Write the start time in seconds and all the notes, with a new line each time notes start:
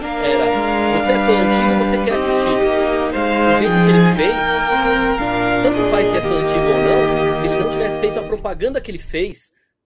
0.00 A#3 D4 A#4 F5
0.54 G#3
1.03 G3 B4
2.08 C4 D#4 G4 D#5
2.61 A#3
3.11 G#3 C5 F5
3.63 F3 G#4 G5
3.90 G#5
4.15 A#3 A#4 G5
4.69 C4
5.17 A#2 D4 F5
5.73 G#4 D#5
6.21 D#3 A#3 G4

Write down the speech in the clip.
era: você é fã antigo, você quer assistir. O jeito que ele fez, tanto faz se é fã antigo ou não, se ele não tivesse feito a propaganda que ele fez,